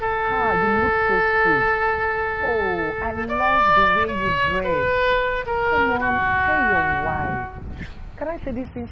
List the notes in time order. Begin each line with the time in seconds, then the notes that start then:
0.00 A4
3.28 D5
4.07 C#5
4.63 B4
5.46 A#4
5.99 F#4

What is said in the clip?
ah, you look so sweet. Oh, I love the way you dress. Come on, tell your wife. Can I say this